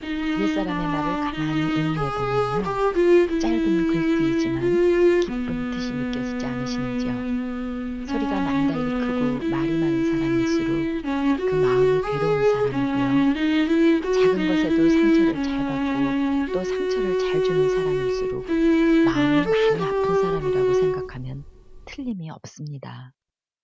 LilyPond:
\new Staff \with { instrumentName = "viola" } { \time 4/4 \tempo 4 = 91 dis'4 d'4 dis'4 gis'4 | g'8 f'8 e'2 f'4 | b1~ | b16 cis'4 b4 e'4.~ e'16~ |
e'8. cis'8 fis'4 gis'4 cis'8.~ | cis'16 dis'8 e'8 fis'8 dis'8 e'4 cis'8.~ | cis'4 fis'2. | e'4 d'8 a'8 g'4 fis'4 | }